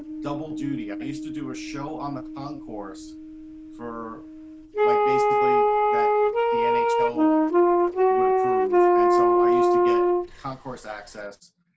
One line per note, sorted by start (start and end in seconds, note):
0.00 4.74 D#4
4.74 6.32 G#4
6.32 7.11 A#4
7.13 7.50 D#4
7.50 7.89 F4
7.92 8.68 F#4
8.68 10.26 F4